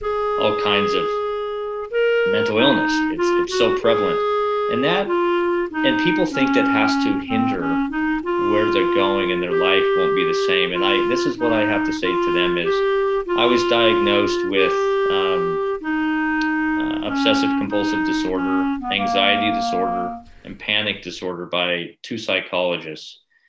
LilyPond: \new Staff \with { instrumentName = "clarinet" } { \time 4/4 \tempo 4 = 95 gis'2. ais'4 | dis'4 f'8 fis'8 gis'2 | f'4 dis'4 cis'4. c'8 | cis'8 dis'8 f'2 g'4~ |
g'4 f'4 dis'4 f'4 | g'4 f'2 g'4~ | g'4 dis'2 cis'4 | dis'4 cis'8. b16 ais2 | }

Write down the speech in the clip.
all kinds of mental illness. It's it's so prevalent. And that and people think that has to hinder where they're going and their life won't be the same. And i this is what i have to say to them is i was diagnosed with um, uh, obsessive compulsive disorder anxiety disorder and panic disorder by two psychologists,